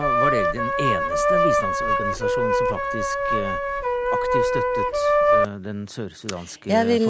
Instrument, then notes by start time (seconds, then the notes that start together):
flute
0.00 D5
0.56 C#5
1.10 D5
1.61 C#5
2.19 B4
2.74 C#5
3.82 B4
4.92 D5